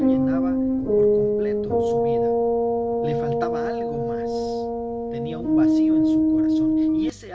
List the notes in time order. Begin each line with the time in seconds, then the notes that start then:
0.00 C4
0.86 G#3
1.70 A#3
5.44 D#4